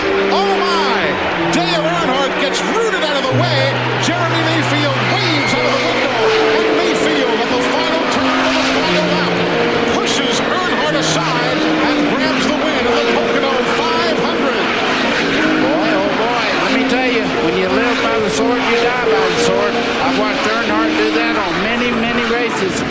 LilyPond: \new Staff \with { instrumentName = "tuba" } { \time 4/4 \tempo 4 = 90 g4. fis8 e4 fis4~ | fis4 b,2.~ | b,16 b4 a2 b8.~ | b16 c'4 f4 ais4.~ ais16~ |
ais16 dis4 dis'8 d'8 c'4 ais8.~ | ais2. dis'4 | cis'4 c'4 ais8 c'8 cis'8 c'8 | ais8 a8 ais4 c'8 cis'8 dis'4 | }